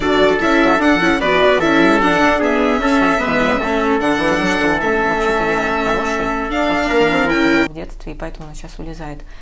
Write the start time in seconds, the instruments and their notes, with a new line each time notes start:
0.00 bassoon D4, viola F#4, trumpet A4, violin D5
0.39 bassoon C#4, viola E4, violin E5
0.78 bassoon D4, viola D4, violin F#5
1.00 bassoon C#4, viola E4
1.20 bassoon B3, viola F#4, trumpet B4, violin D5
1.59 bassoon C#4, viola E4, trumpet A4, violin E5
2.01 viola D4, bassoon D4, violin F#5
2.39 viola B3, trumpet G#4, violin E5
2.78 bassoon C#4, viola C#4, trumpet A4
3.17 bassoon G#3, viola B3, trumpet B4
3.60 bassoon A3, viola C#4, trumpet A4
3.99 bassoon D3, viola D4, violin F#5
4.17 bassoon E3
4.40 bassoon F#3
4.58 bassoon D3
4.81 bassoon A3, viola C#4, violin E5
6.49 viola D4, bassoon D4, violin F5
6.87 bassoon A#3, trumpet A#4
7.10 bassoon C4
7.27 bassoon C#4, viola E4, violin G5